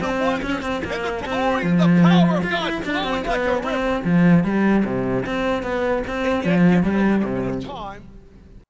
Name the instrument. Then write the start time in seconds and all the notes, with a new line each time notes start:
cello
0.00 C4
0.42 C#4
0.61 C4
0.84 A#3
1.25 C4
1.62 F3
2.43 F4
2.61 E4
2.85 D4
3.03 C4
3.27 B3
3.63 C4
4.04 F3
4.44 G3
4.84 C3
5.25 C4
5.62 B3
6.07 C4
6.44 F3
6.83 G3
7.23 C3